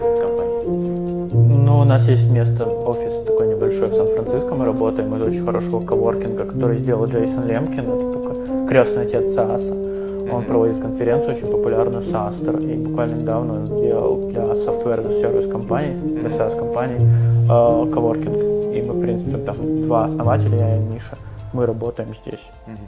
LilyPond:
\new Staff \with { instrumentName = "tuba" } { \time 4/4 \tempo 4 = 92 ais4 f4 ais,2 | ais4 a8 g8 a8 b8 c'4 | f4 g4 c4 c'4 | b4 c'8 gis8 g2 |
c'4 ais8 gis8 g8 f8 dis4~ | dis4 gis8 g8 gis8 ais8 gis8 g8 | f8 dis8 ais4 ais,4 dis4 | gis4 f8 cis8 dis4 gis,4 | }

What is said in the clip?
компании? Ну, у нас есть место, офис такой небольшой в Сан-Франциско, мы работаем из очень хорошего коворкинга, который сделал Джейсон Лемкин, это такой крестный отец СААСа. Он mm-hmm. проводит конференцию очень популярную SaaStr, и буквально недавно он сделал для Software as a Service компаний, mm-hmm. для SaaS компаний, э, коворкинг. И мы, в принципе, там два основателя, я и Миша мы работаем здесь, угу.